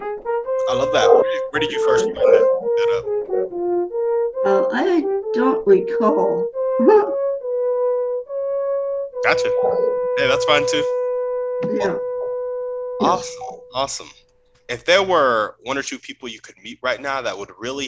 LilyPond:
\new Staff \with { instrumentName = "horn" } { \time 4/4 \tempo 4 = 138 gis'8 ais'8 c''2~ c''8 ais'8 | a'4 c''4 ais'4 gis'8 fis'8 | f'4 ais'4 c''4 f'8 g'8 | a'4 ais'2 c''4 |
cis''4 b'2 cis''4~ | cis''4 b'2.~ | b'1~ | b'1 | }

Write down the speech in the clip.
I love that. Where, where did you first pick that, that up? Uh, I don't recall. gotcha. Hey, that's fine too. Yeah. Awesome. Awesome if there were one or two people you could meet right now that would really